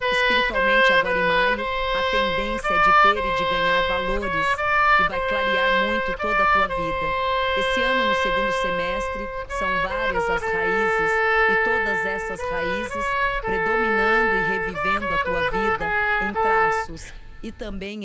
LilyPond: \new Staff \with { instrumentName = "oboe" } { \time 4/4 \tempo 4 = 114 b'4 c''4 b'4 c''4~ | c''4 d''4 c''2 | cis''8. d''4 c''2 d''16~ | d''8. c''2.~ c''16~ |
c''2 cis''8. c''8 ais'8 a'16~ | a'2.~ a'8 b'8~ | b'8 cis''4 a'2~ a'8 | d''8 cis''8 b'8 a'8 gis'4 a'4 | }